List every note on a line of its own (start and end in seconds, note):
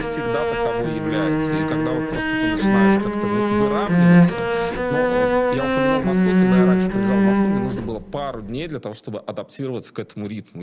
0.00 0.84 A#3
0.84 2.13 D#3
2.14 2.58 D#4
2.61 3.00 G3
3.00 3.86 G#3
3.88 4.29 F3
4.29 4.72 A#3
4.76 5.58 B3
5.58 6.01 C4
6.03 6.89 F#3
6.90 7.76 G3